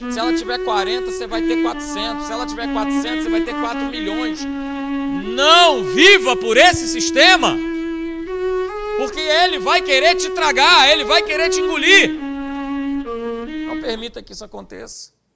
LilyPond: \new Staff \with { instrumentName = "viola" } { \time 4/4 \tempo 4 = 138 b8 e'8 fis'2 e'4 | d'2 cis'4 dis'8 e'8 | d'8 cis'8 dis'4 cis'2 | fis'2. e'4~ |
e'2. fis'4 | gis'4 fis'2.~ | fis'4 gis'4 fis'4 dis'4 | cis'2 ais4 dis'4 | }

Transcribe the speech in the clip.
Se ela tiver 40, você vai ter 400. Se ela tiver 400, você vai ter 4 milhões. Não viva por esse sistema, porque ele vai querer te tragar, ele vai querer te engolir. Não permita que isso aconteça.